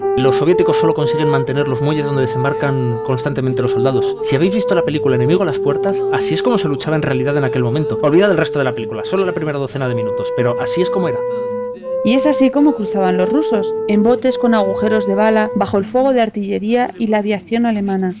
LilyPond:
\new Staff \with { instrumentName = "horn" } { \time 4/4 \tempo 4 = 122 g'4 a'4 ais'4 a'4~ | a'2. g'4~ | g'8 a'8 b'4 a'4 g'4~ | g'2 a'2~ |
a'1 | b'1 | c''4. ais'8 a'2~ | a'4 b'2. | }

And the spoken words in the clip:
Los soviéticos solo consiguen mantener los muelles donde desembarcan constantemente los soldados. Si habéis visto la película Enemigo a las puertas, así es como se luchaba en realidad en aquel momento. Olvidad el resto de la película, solo la primera docena de minutos, pero así es como era. Y es así como cruzaban los rusos, en botes con agujeros de bala, bajo el fuego de artillería y la aviación alemana.